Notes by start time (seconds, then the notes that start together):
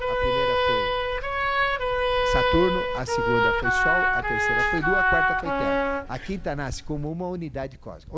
0.00 B4
1.22 C#5
1.79 B4
3.07 A#4
3.63 F#4
4.22 G#4
4.81 F#4
5.44 C#4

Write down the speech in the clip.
A primeira foi Saturno, a segunda foi Sol, a terceira foi Lua, a quarta foi Terra. A quinta nasce como uma unidade cósmica.